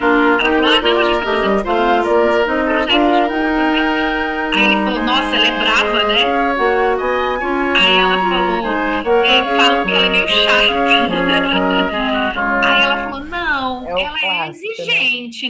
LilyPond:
<<
  \new Staff \with { instrumentName = "flute" } { \time 4/4 \tempo 4 = 146 ais'4. c''8 d''4 dis''4 | f''4 d''4 dis''4 f''4 | g''2. ais''4 | gis''2 dis''4 f''4 |
fis''4 gis''2 ais''4~ | ais''4 gis''4 fis''4 f''4 | dis''2 f''4 cis''4 | dis''2 cis''2 | }
  \new Staff \with { instrumentName = "oboe" } { \time 4/4 f'4 g'8 a'8 ais'2 | c''4 ais'4. a'8 ais'4~ | ais'1 | c''2. cis''4~ |
cis''4 dis''4 cis''2~ | cis''4 c''4 cis''2~ | cis''4 c''4 cis''4 gis'4 | ais'4 gis'8 fis'8 f'2 | }
  \new Staff \with { instrumentName = "clarinet" } { \time 4/4 d'4 dis'4 f'4 g'4 | f'2 dis'4 f'4 | dis'1~ | dis'2 gis'2 |
fis'2 f'4 fis'4 | f'4 dis'4 ais'4 gis'4 | ais'4 gis'2 cis'4~ | cis'4 c'4 gis2 | }
  \new Staff \with { instrumentName = "bassoon" } { \time 4/4 ais4 dis4 ais4 a8 g8 | a4 ais4 c'4 d'4 | dis'2. g4 | gis2. cis'4 |
ais4 b4 cis'4 fis4~ | fis4 gis4 ais8 c'8 cis'4 | fis4 gis4 cis'4 f4 | fis4 gis4 cis2 | }
>>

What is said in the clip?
Ela falou: Ah, não, a gente tá fazendo uns, uns, uns projetos juntos, né? Aí ele falou: Nossa, ela é brava, né? Aí ela falou: é, Falam que ela é meio chata. Aí ela falou: não, é ela é clássico, é exigente.